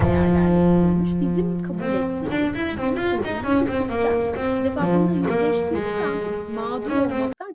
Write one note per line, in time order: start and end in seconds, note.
0.00 1.80 F3
1.80 2.26 C4
2.31 2.54 D4
2.55 2.77 E4
2.77 2.96 C4
2.96 3.19 F4
3.24 3.43 D#4
3.43 3.66 C#4
3.67 3.89 C4
3.89 4.35 A#3
4.35 4.79 C4
4.79 5.25 F3
5.29 5.74 A#3
5.74 6.88 G#3
6.88 7.09 C#4
7.09 7.32 C4